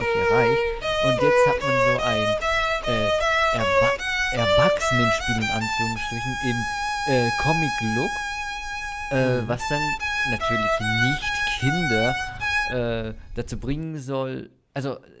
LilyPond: \new Staff \with { instrumentName = "violin" } { \time 4/4 \tempo 4 = 150 ais'2 dis''4 b'4 | cis''4 dis''4 e''4 dis''4 | e''4 cis''4 fis''4 d''4 | e''4 fis''8 g''8 a''4 gis''4~ |
gis''1~ | gis''1 | a''4 gis''4 e''4 fis''4 | gis''4 fis''2 gis''4 | }